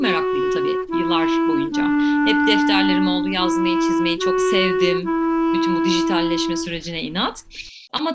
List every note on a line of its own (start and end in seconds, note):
0.00 0.83 F#4
0.88 1.69 E4
1.69 3.36 D4
3.36 4.17 E4
4.17 5.00 F#4
5.02 6.69 E4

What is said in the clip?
meraklıydım tabii yıllar boyunca. Hep defterlerim oldu yazmayı, çizmeyi çok sevdim bütün bu dijitalleşme sürecine inat. Ama